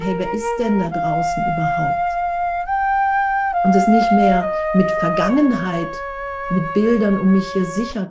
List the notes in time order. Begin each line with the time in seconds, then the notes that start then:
0.00 A#4
0.90 F5
2.65 G5
3.53 F5
4.41 D#5
5.28 C#5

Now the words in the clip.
hey, wer ist denn da draußen überhaupt? Und es nicht mehr mit Vergangenheit, mit Bildern, um mich hier sicher